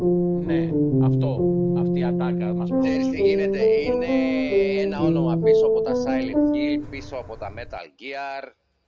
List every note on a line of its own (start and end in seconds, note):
0.00 0.45 F3
0.46 0.68 E3
0.70 0.90 D3
0.90 1.35 C3
1.37 2.70 F3
2.70 3.15 C4
3.18 3.58 G3
3.58 3.81 A3
3.85 4.07 B3
4.07 4.49 C4
4.49 4.94 G3
4.98 5.42 E3
5.42 5.86 A3
5.86 6.06 B3
6.06 6.29 C4
6.33 6.78 D4